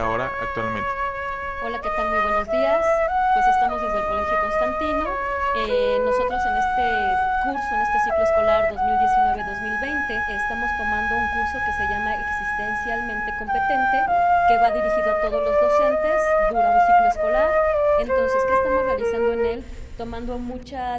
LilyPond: \new Staff \with { instrumentName = "flute" } { \time 4/4 \tempo 4 = 98 cis''2. dis''4 | e''4 fis''4 dis''2~ | dis''16 cis''4 b'4 fis''4.~ fis''16~ | fis''16 gis''4 e''4 fis''4 gis''8.~ |
gis''1~ | gis''2 g''4 f''4 | dis''4 d''4 dis''4 f''4 | dis''4 d''8 c''4. ais'4 | }